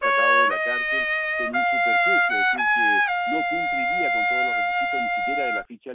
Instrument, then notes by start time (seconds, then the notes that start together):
trumpet
0.01 C#5
0.50 D#5
1.53 F5
2.30 F#5
2.57 G#5
3.07 F5